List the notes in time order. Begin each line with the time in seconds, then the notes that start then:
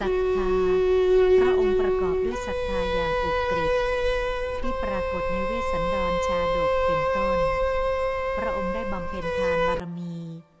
0.01 F#4
2.31 B4
4.63 C5
9.22 B4